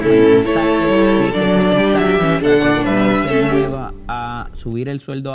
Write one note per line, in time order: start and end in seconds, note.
0.00 0.45 A2
0.00 0.44 C#4
0.00 0.43 E4
0.00 0.45 A4
0.44 0.87 A3
0.44 1.31 E4
0.44 1.76 A4
0.44 1.32 C#5
0.87 1.31 G3
1.32 1.76 F#3
1.32 2.19 D4
1.32 1.97 D5
1.76 1.97 G3
1.76 2.41 G4
1.97 2.18 F#3
1.97 2.41 E5
2.18 2.40 E3
2.18 2.41 C#4
2.41 2.84 D3
2.41 3.28 D4
2.41 2.61 A4
2.41 2.85 F#5
2.61 2.83 D5
2.84 3.26 G3
2.84 3.27 B4
2.84 3.71 E5
3.26 3.70 A3
3.26 3.72 C#4
3.26 3.49 A4
3.50 3.72 G4